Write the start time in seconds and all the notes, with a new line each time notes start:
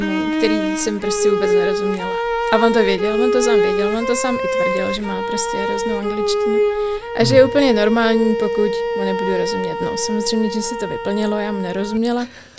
0.00 D#4
1.00 G#4
1.98 A#4
2.97 G#4
3.99 C5
5.02 A#4
6.02 G#4
7.00 A#4